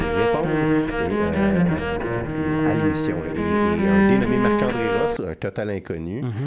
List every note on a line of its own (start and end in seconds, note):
0.00 0.44 A#3
0.44 0.88 D#3
0.89 1.10 A#3
1.10 1.32 G#3
1.35 1.54 G3
1.54 1.66 F3
1.68 1.78 D#3
1.78 2.00 A#3
2.03 2.23 A#2
2.23 3.35 D#3
3.36 3.77 G#3
3.77 4.22 G3
4.24 4.69 G#3
4.71 5.16 A#3